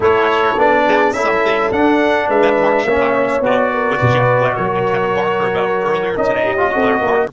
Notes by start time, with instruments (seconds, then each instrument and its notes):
0.00 tuba A3, trombone E4, horn A4, trumpet C#5
0.57 tuba B3, trombone D4, trumpet D5
0.86 horn G#4
1.12 tuba C#4, trombone E4, horn A4, trumpet E5
1.71 tuba D4, trombone D4, trumpet F#5
2.27 tuba G#3, horn B4, trumpet E5
2.84 tuba A#3, trombone C#4, horn C#5
3.40 tuba B3, trombone F#4, trumpet D5
3.72 horn A#4
3.96 tuba B2, horn B4
4.55 tuba F#3, horn A#4, trumpet C#5
6.16 tuba C#4, trombone D#4, trumpet D#5
6.43 horn G4
6.57 trombone F4
6.71 tuba C4, trombone F#4, horn A4
6.99 tuba A#3, horn A#4